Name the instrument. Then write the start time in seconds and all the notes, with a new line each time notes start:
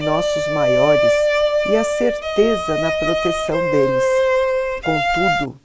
violin
0.00 D5
2.21 D#5
3.51 C5
4.82 F5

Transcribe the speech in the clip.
nossos maiores e a certeza na proteção deles. Contudo,